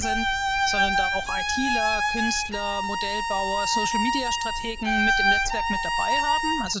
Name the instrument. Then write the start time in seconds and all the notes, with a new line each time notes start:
violin
0.02 G5
1.26 G#5
2.51 A#5
4.84 G5
5.49 A#5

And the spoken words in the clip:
sind, sondern da auch ITler, Künstler, Modellbauer, Social-Media-Strategen mit im Netzwerk mit dabei haben. Also